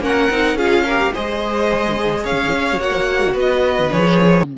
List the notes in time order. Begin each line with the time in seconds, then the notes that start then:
0.00 A#3 C#4 A#4 F#5
0.30 C4 D#4
0.54 C#4 F4 G#4 F5
0.84 G4 A#4
1.13 G#3 G#4 C5 D#5
2.23 C#4 C#5 F5
2.79 A#3 F#4 F#5
3.33 B3 B4 D#5
3.91 F3 G#4 C#5